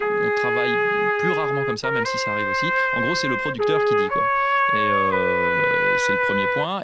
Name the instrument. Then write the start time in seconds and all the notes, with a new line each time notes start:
trumpet
0.00 G#4
1.83 A#4
2.04 C5
3.58 G#4
4.09 C#5
5.11 B4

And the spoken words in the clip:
on travaille plus rarement comme ça, même si ça arrive aussi. En gros, c'est le producteur qui dit quoi. Et euh, c'est le premier point.